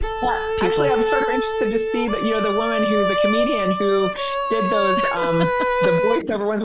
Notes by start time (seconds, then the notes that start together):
0.01 A4
2.07 D5
4.16 C#5
5.16 B4